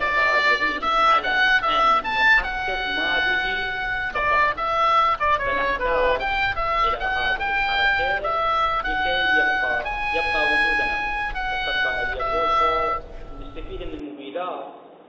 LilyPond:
\new Staff \with { instrumentName = "oboe" } { \time 4/4 \tempo 4 = 148 d''2 e''4 fis''4 | e''4 a''4 fis''2~ | fis''2~ fis''16 d''4 e''8.~ | e''8. d''8 cis''4 b'4 g''8.~ |
g''16 e''4 fis''4 g''4.~ g''16~ | g''16 e''4. fis''2~ fis''16~ | fis''16 gis''2.~ gis''8. | fis''2 e''2 | }